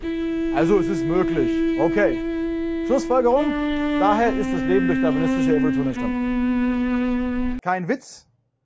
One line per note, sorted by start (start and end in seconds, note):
0.02 3.36 E4
3.36 4.20 D4
4.23 5.92 C4
5.95 7.59 B3